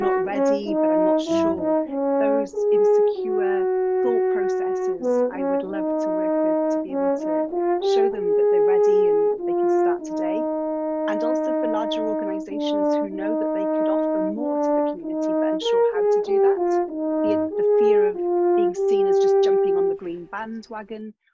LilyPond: \new Staff \with { instrumentName = "horn" } { \time 4/4 \tempo 4 = 96 fis'8 cis'8 dis'4 e'8 dis'8 cis'4 | gis'4 fis'2. | b8 cis'8 dis'2 cis'8 dis'8 | f'8 g'8 gis'2 f'4 |
dis'1 | d'4 dis'2 d'4 | dis'4 ais'8 gis'8 g'8 f'8 dis'4 | gis'4 f'4 g'2 | }